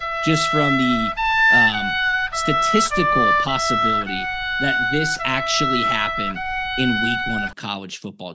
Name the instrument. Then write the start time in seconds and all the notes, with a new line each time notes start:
oboe
0.00 E5
1.16 A5
1.72 F#5
2.31 E5
2.90 D5
3.47 E5
4.06 F#5
5.18 E5
6.34 F#5